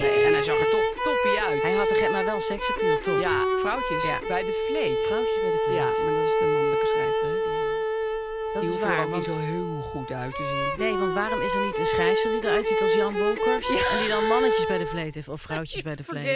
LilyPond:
\new Staff \with { instrumentName = "violin" } { \time 4/4 \tempo 4 = 128 gis'4 a'4 b'4 a'4~ | a'4. b'8 a'8 g'8 fis'4 | b'4 a'2.~ | a'1~ |
a'1~ | a'2 cis''4 fis'4 | b'4 a'4. gis'8 a'4 | gis'8 a'8 b'4 a'2 | }